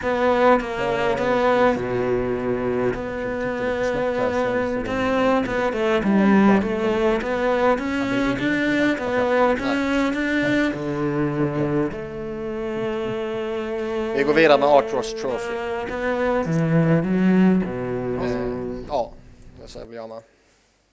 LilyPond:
\new Staff \with { instrumentName = "cello" } { \time 4/4 \tempo 4 = 102 b4 ais4 b4 b,4~ | b,4 b2.~ | b16 c'4 b8 a8 g4 a8.~ | a16 b4 cis'4 d'4 b8.~ |
b16 cis'4 d'4 d4.~ d16~ | d16 a2.~ a8.~ | a2 ais4 b4 | e4 fis4 b,2 | }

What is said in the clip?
Uh, ska vi se. Jag försöker titta lite snabbt här senaste gången en amerikan vann Calder Trophy. Ja, det, är det intressant? Tillbaka. Nej. Klart det. Vi går vidare med Art Ross Trophy. Ja, okej då. Eh, ja, det säger väl jag med.